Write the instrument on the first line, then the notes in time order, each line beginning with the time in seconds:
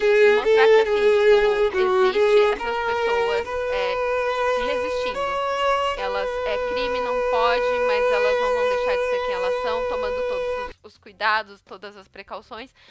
violin
0.00 G#4
0.44 A4
0.85 G#4
1.73 F#4
2.13 G#4
2.58 A#4
3.44 B4
5.14 C#5
5.97 B4